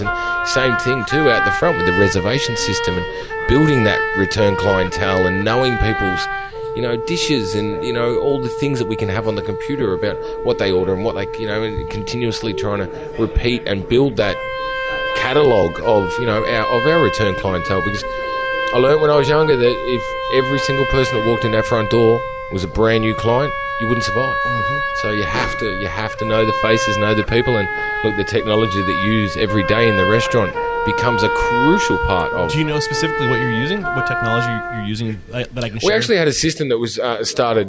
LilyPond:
\new Staff \with { instrumentName = "oboe" } { \time 4/4 \tempo 4 = 55 f'4 g'8 a'8 ais'4 a'4 | ais'8 a'8 g'4 a'2~ | a'1~ | a'4 c''4. ais'8 c''4 |
cis''8 c''4 ais'8 c''2~ | c''4 cis''2. | c''4 gis'4 cis''4 c''4 | ais'2 a'4 f'4 | }